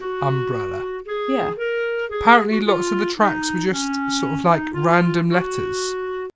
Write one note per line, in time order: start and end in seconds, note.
0.00 1.04 F#4
1.05 1.56 G#4
1.56 2.09 A#4
2.09 2.49 G#4
2.49 2.62 F#4
2.64 3.16 F4
3.16 3.68 D#4
3.69 4.48 C#4
4.48 4.72 D#4
4.72 5.25 F4
5.29 6.30 F#4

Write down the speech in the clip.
umbrella. Yeah. Apparently, lots of the tracks were just sort of like random letters.